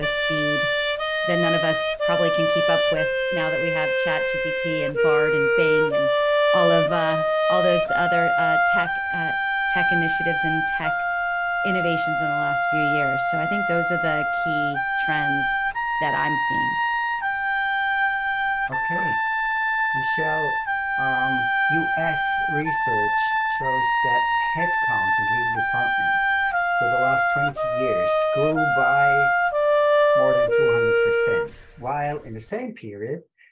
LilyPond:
\new Staff \with { instrumentName = "clarinet" } { \time 4/4 \tempo 4 = 61 d''4 dis''4 d''4 c''4~ | c''4 ais'4 d''4 dis''4 | f''4 g''2 f''4~ | f''2. g''4 |
ais''4. g''4. a''4~ | a''4 g''2 a''4 | ais''4 a''4 g''4 f''4 | dis''4 f''4 d''4 ais'4 | }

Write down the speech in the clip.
a speed that none of us probably can keep up with now that we have chat gpt and bard and bing and all of uh, all those other uh, tech uh, tech initiatives and tech innovations in the last few years. So I think those are the key trends that I'm seeing. Okay. Michele, um, US research shows that headcount in legal departments for the last 20 years grew by more than 200%, while in the same period